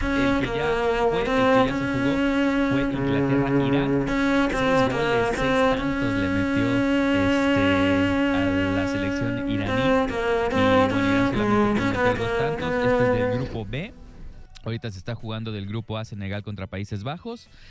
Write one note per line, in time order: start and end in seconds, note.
0.01 0.43 C#4
0.44 1.25 A#3
1.25 1.67 C4
1.68 2.94 C#4
2.94 4.07 C#3
4.07 4.49 C#4
4.52 4.90 C4
4.90 5.32 A#3
5.36 5.77 C4
5.77 9.65 C#4
9.66 10.08 C4
10.09 10.51 A#3
10.51 10.90 C4
10.90 11.32 C#4
11.34 11.76 G#3
11.78 11.95 C#4
11.95 12.16 B3
12.16 12.58 A#3
12.60 13.44 B3